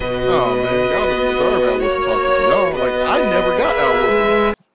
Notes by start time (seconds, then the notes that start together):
0.00 B2 F#4 B4 D#5
0.93 B3
1.79 A#3 C#5
2.72 B3 B4 D#5
3.62 A#3 G#4 E5
4.08 G#3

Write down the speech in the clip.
No, man, y'all don't deserve Al Wilson talking to y'all. Like I never got Al Wilson,